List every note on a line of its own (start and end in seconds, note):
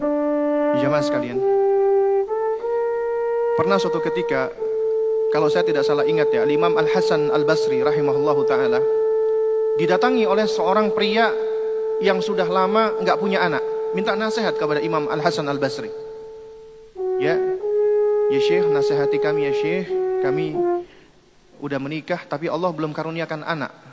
0.00 1.30 D4
1.31 2.27 G4
2.27 2.60 A4
2.60 4.56 A#4
4.58 16.95 A4
16.95 17.59 F#4
17.59 19.86 G#4
19.86 20.51 F#4
20.53 20.86 F4